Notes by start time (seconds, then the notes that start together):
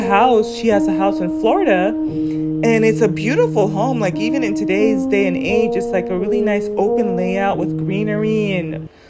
0.00 A#3
0.71 D#4
2.08 D#3
4.12 D#4
4.78 C4
5.48 A#3
6.17 G#3
6.85 A#3
7.50 D#3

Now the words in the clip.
house. She has a house in Florida, and it's a beautiful home. Like even in today's day and age, it's like a really nice open layout with greenery and